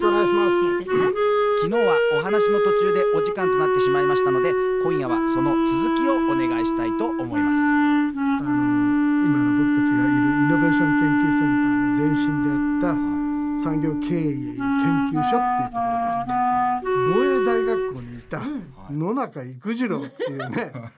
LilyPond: \new Staff \with { instrumentName = "clarinet" } { \time 4/4 \tempo 4 = 107 f'4. fis'8 gis'4 ais'4 | gis'2 fis'2~ | fis'4 e'2.~ | e'4 d'4. cis'8 d'4~ |
d'1~ | d'1~ | d'2 cis'4 b4 | ais4 b4 fis'2 | }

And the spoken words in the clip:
くお願いしますお願いいたします。昨日はお話の途中でお時間となってしまいましたので、今夜はその続きをお願いしたいと思います。あの今の僕たちがいるイノベーション研究センターの前身であった、はい。産業経営研究所っていうところがあって、防衛大学校にいた野中育次郎っていうね、